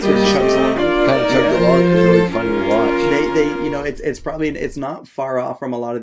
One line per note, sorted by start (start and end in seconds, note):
0.00 0.38 G3
0.00 0.38 A#3
0.00 0.76 G4
0.00 0.77 D#5
0.38 0.76 A3
0.38 0.76 C4
0.76 1.54 A#3
0.76 1.15 D4
0.76 1.12 F4
0.76 1.53 D5
1.12 1.53 D#4
1.12 1.88 A#4
1.53 2.29 F3
1.53 2.26 F4
1.53 2.29 C5
1.92 2.30 A4
2.26 3.81 A#3
2.26 3.78 C#4
2.26 3.83 F4
2.26 3.83 A#4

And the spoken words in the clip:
it sort was of chugs along kind of chugged Yeah. along. It was really funny to watch. they they you know it's it's probably it's not far off from a lot of